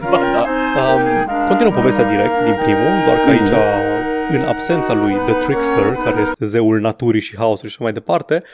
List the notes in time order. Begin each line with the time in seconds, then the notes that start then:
0.00 C#4 F4 A#4 F5
0.21 G5
0.41 C4 D#4 C5 G#5
0.83 A#3 G4 G5
1.04 G#4
1.24 G#3 D4 A#4 F5
1.69 G3 D#4 D#5
1.93 F5
2.14 A#3
2.33 D4
2.55 D#3 D#4 G5
3.37 F#5
4.66 D#4 F#4
5.09 B3 D#4 B4
5.50 A#3 C#4 C#5
5.93 B3 D#4 B4
6.14 A#4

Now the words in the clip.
Ba da. Um, continuă povestea direct din primul, doar că aici, în absența lui The Trickster, care este zeul naturii și haosului și așa mai departe,